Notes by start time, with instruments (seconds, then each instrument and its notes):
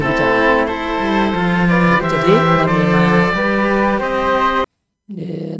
0.00 cello A3 C4, flute E4, oboe A4
0.66 cello E4, flute A4, oboe C5
0.99 cello G3
1.32 cello F3 F4
1.68 flute B4, oboe D5
2.00 cello E3 G4, flute C5, oboe E5
2.65 cello F3 A4, oboe D5
3.32 cello G3 G4, flute B4
3.99 cello C4, flute C5, oboe D#5